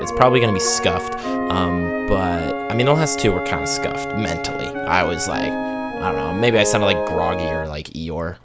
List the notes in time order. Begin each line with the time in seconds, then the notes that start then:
0.00 A#3 F4 A#4 C#5
0.63 F#4
1.20 C4 F4 G#4 D#5
1.81 D#4
2.36 C#4 F5
3.55 C#3
4.72 C#4 F#5
5.31 C4 D#4 G#5
5.90 A#3 C#4 A#4
6.50 G#3 D#4 C5
7.08 A#3 C#5